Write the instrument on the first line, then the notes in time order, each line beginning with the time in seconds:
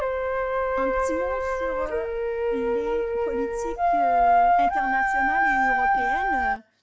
flute
0.00 C5
1.90 A#4
3.76 F5
4.70 G5